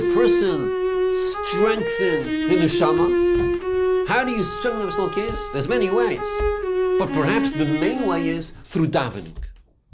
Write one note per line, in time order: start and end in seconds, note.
0.00 0.45 F4
0.47 1.33 F#4
1.33 1.78 G#4
1.79 2.24 A#4
2.24 2.69 D#4
2.69 3.59 F4
3.61 4.06 F#4
4.07 5.68 G#4
5.68 6.13 F#4
6.17 6.62 G#4
6.62 7.07 F#4
7.07 7.51 C#4
7.51 7.93 D#4
7.93 8.38 C#4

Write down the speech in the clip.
person strengthen the neshama? How do you strengthen the nefesh? There's many ways, but perhaps the main way is through davening